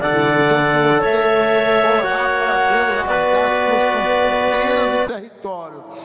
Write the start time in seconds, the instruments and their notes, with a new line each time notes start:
0.00 cello D3, trombone A4, clarinet D5 F#5
1.00 cello A3, clarinet C#5 E5
2.02 cello A#3, trombone F#4, clarinet F#5
3.06 cello B3, clarinet B4 D5